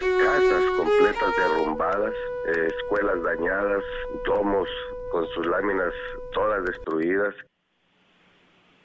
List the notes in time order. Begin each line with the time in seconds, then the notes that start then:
0.01 F#4
0.84 G#4
1.14 A#4
1.72 B4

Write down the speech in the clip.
casas completas derrumbadas, eh, escuelas dañadas, domos con sus láminas todas destruidas.